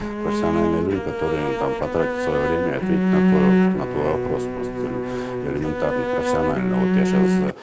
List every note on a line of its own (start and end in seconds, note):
0.00 0.89 G#3
0.94 1.83 A#3
1.83 2.77 B3
2.81 3.74 F#3
3.74 5.61 B2
5.62 6.55 B3
6.55 7.48 F#3